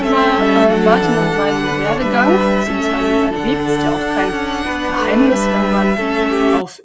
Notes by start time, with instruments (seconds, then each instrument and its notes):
0.00 cello A3, viola C#4, violin A4 E5
0.37 cello G3
0.67 cello F#3, viola D4, violin F#5
1.02 cello E3
1.37 cello D3
1.63 violin B4
1.84 violin C#5
1.99 cello G3, violin B4 E5
2.66 cello A3, viola C#4, violin A4
3.31 cello D3, viola D4, violin F#5
3.97 cello D4
4.30 cello C#4
4.65 cello B3, violin B4
4.99 cello A3
5.30 cello G3, violin E5
5.96 cello A3, viola C#4, violin A4
6.30 violin G4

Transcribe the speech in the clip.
über äh, Martin und seinen Werdegang, beziehungsweise sein Weg ist ja auch kein Geheimnis, wenn man auf